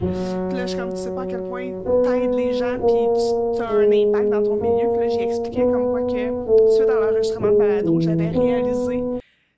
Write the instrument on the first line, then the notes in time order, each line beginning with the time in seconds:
tuba
0.00 F#3
1.85 B3
2.80 A#3
3.67 G#3
4.60 A#3
5.55 B3
6.46 A3
7.40 G#3
7.83 E3
8.34 B3